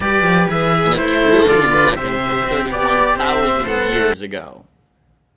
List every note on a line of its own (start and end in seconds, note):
0.00 0.22 G3
0.00 0.49 G4
0.00 1.21 B4
0.00 0.48 D5
0.22 0.46 F3
0.49 0.97 E3
0.49 0.95 G#4
0.49 0.96 E5
0.95 1.46 A3
0.95 1.44 E4
0.95 1.45 C5
1.24 1.70 A4
1.46 1.94 D3
1.46 1.93 F4
1.46 1.95 D5
1.70 1.94 B4
1.93 2.43 C3
1.93 3.64 G4
1.93 2.70 C5
1.93 2.68 E5
2.44 2.68 C4
2.69 3.15 B3
2.69 3.15 D5
2.69 3.18 D5
3.15 3.64 C4
3.15 4.13 C5
3.15 3.67 E5
3.64 3.92 B3
3.64 4.13 A4
3.64 4.14 F#5
3.94 4.14 A3